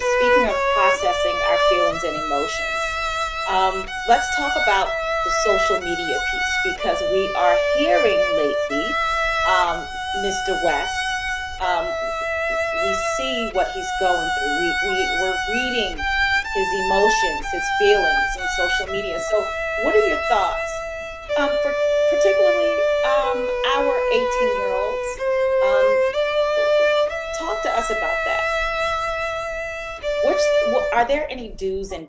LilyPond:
\new Staff \with { instrumentName = "violin" } { \time 4/4 \tempo 4 = 62 b'8 cis''8 d''4 e''2 | fis''4 e''4 fis''4 d''4~ | d''4 e''4 fis''2 | e''2 fis''2~ |
fis''8 g''8 a''4 g''4 fis''8 e''8~ | e''2 d''2 | b'2 c''4 d''4 | e''2. d''4 | }